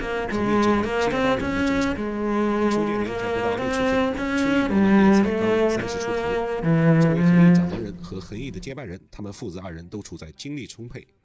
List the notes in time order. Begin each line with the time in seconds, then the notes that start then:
0.00 A#3
0.31 G#3
0.84 A#3
1.11 C4
1.40 C#4
1.96 G#3
3.06 A#3
3.58 C4
4.17 C#4
4.70 G3
5.24 A3
5.80 A#3
6.63 E3
7.16 F3